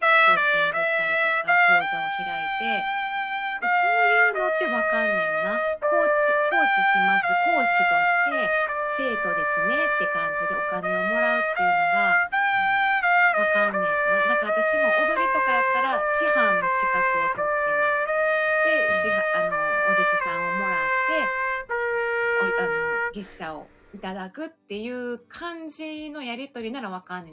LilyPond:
\new Staff \with { instrumentName = "trumpet" } { \time 4/4 \tempo 4 = 83 e''8 d''8 e''4 f''8 g''4.~ | g''4 f''4 dis''2 | d''4 g''4 f''4. dis''8 | d''2. dis''4 |
f''4 g''4 f''8 dis''8 d''4 | dis''4 c''4 d''4 c''4 | d''4 dis''2 d''4 | c''2 ais'2 | }